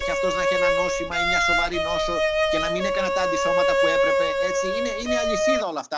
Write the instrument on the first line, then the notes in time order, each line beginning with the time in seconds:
violin
0.00 C#5
1.12 F5
1.73 D#5
2.79 C#5
5.05 D#5